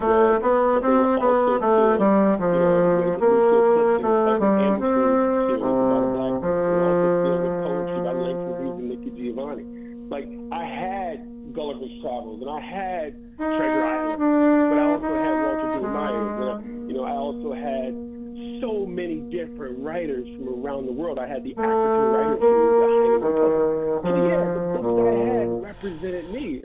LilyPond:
\new Staff \with { instrumentName = "bassoon" } { \time 4/4 \tempo 4 = 75 a8 b8 c'8 b8 a8 g8 f4 | ais4 a8 g8 c'4 c4 | f2. ais4~ | ais1~ |
ais8. dis'4 d'4 dis'4 gis16~ | gis8. ais2.~ ais16~ | ais2. a4 | ais4 dis4 f4 ais,4 | }